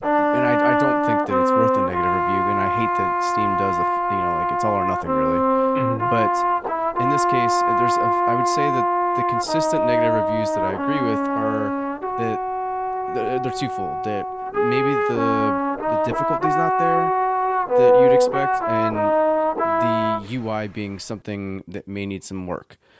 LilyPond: \new Staff \with { instrumentName = "trombone" } { \time 4/4 \tempo 4 = 95 d'2 c'4 f'4~ | f'1 | c'4. f'4 e'8 f'4~ | f'2. dis'4~ |
dis'4 cis'2 fis'4~ | fis'2. gis'4 | cis'4 dis'8 e'8 fis'2 | b4 fis'8 e'8 dis'4 e'4 | }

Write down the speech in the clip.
and I I don't think that it's worth a negative review, and I hate that Steam does a you know like it's all or nothing really, Mm-hmm. but in this case, there's a I would say that the consistent negative reviews that I agree with are that they're, they're twofold. That maybe the the difficulty's not there that you'd expect, and the UI being something that may need some work.